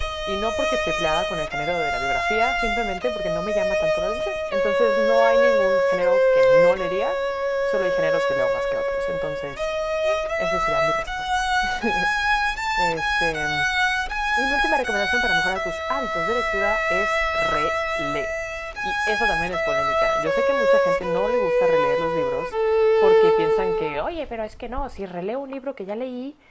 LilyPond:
\new Staff \with { instrumentName = "violin" } { \time 4/4 \tempo 4 = 80 dis''2 f''2 | dis''2 cis''2 | c''4 cis''2.~ | cis''8. dis''4 e''4 fis''4 gis''16~ |
gis''8. a''8 gis''8 fis''4 gis''4 fis''16~ | fis''8. e''2.~ e''16~ | e''4 gis''4 e''4 cis''4 | b'2 a'2 | }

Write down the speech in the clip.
Y no porque esté peleada con el género de la biografía, simplemente porque no me llama tanto la atención. Entonces no hay ningún género que no leería, solo hay géneros que leo más que otros. Entonces, eh, esa sería mi respuesta. este, y mi última recomendación para mejorar tus hábitos de lectura es releer. Y esa también es polémica. Yo sé que mucha gente no le gusta releer los libros porque piensan que, oye, pero es que no, si releo un libro que ya leí,